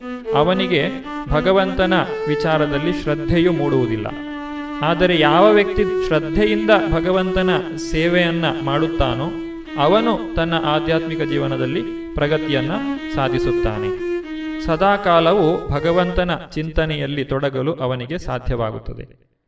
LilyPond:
\new Staff \with { instrumentName = "viola" } { \time 4/4 \tempo 4 = 118 b8 a8 b8 c'8 d'8 b8 c'8 e'8 | a'4 d'4 e'2 | d'2 e'4 fis'4 | e'2 fis'4 e'4~ |
e'2. dis'4 | e'1 | dis'4 cis'8 dis'8 f'4 fis'8 f'8 | dis'4 gis'2 ais'4 | }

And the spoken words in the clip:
ಅವನಿಗೆ ಭಗವಂತನ ವಿಚಾರದಲ್ಲಿ ಶ್ರದ್ಧೆಯು ಮೂಡುವುದಿಲ್ಲ. ಆದರೆ ಯಾವ ವ್ಯಕ್ತಿ ಶ್ರದ್ಧೆಯಿಂದ ಭಗವಂತನ ಸೇವೆಯನ್ನ ಮಾಡುತ್ತಾನೋ ಅವನು ತನ್ನ ಆಧ್ಯಾತ್ಮಿಕ ಜೀವನದಲ್ಲಿ ಪ್ರಗತಿಯನ್ನ ಸಾಧಿಸುತ್ತಾನೆ. ಸದಾಕಾಲವು ಭಗವಂತನ ಚಿಂತನೆಯಲ್ಲಿ ತೊಡಗಲು ಅವನಿಗೆ ಸಾಧ್ಯವಾಗುತ್ತದೆ.